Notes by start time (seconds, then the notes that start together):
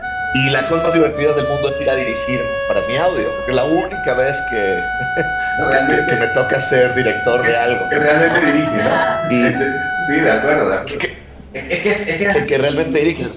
0.00 F#5
0.53 E5
1.11 D5
1.67 C#5
3.90 F#5
8.40 E5
9.52 F#5